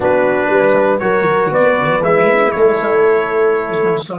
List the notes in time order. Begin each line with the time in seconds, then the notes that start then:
0.00 B3 D4 F#4 B4
0.49 G3 B4
0.99 F#3 F#4 A#4 C#5
1.50 B3 B4 D5
2.03 G#3 E4 E5
2.51 A3 A4 C#5